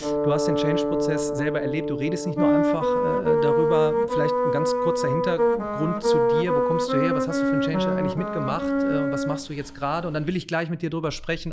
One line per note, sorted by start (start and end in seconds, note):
0.00 2.35 D3
2.35 2.77 D4
2.78 3.21 B3
3.24 4.07 A#3
4.07 5.36 B3
5.36 5.58 A#3
5.58 6.01 G#3
6.02 6.45 A#3
6.45 6.87 B3
6.87 7.27 C4
7.27 7.70 C#4
7.72 8.15 F#3
8.15 8.55 G#3
8.55 9.41 C#4